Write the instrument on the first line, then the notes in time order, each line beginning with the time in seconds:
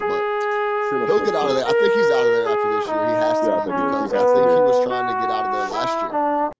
trombone
0.00 G#4
1.65 A#4
2.45 G#4
2.86 D#4
3.67 C#4
4.09 B3
4.89 F#4
5.72 E4
6.11 D4